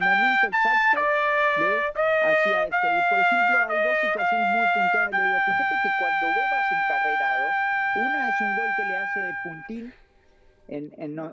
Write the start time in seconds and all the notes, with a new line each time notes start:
0.00 G5
0.52 A5
0.96 D5
1.95 D#5
2.71 F5
3.68 D#5
4.18 F5
5.11 G5